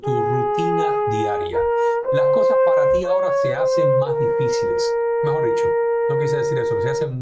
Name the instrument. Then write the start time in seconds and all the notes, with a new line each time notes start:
horn
0.02 G#4
1.53 A#4
2.04 C5
3.03 C#5
3.56 C5
4.06 A#4